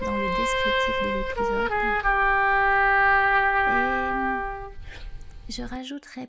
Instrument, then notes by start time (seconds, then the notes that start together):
oboe
0.00 C5
1.36 A#4
1.69 G#4
2.03 G4